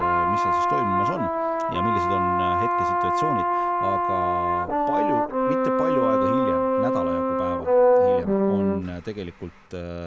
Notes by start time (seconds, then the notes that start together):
0.00 F4
1.15 E4
1.74 F4
4.70 D4
5.29 C4
7.63 B3
8.22 G3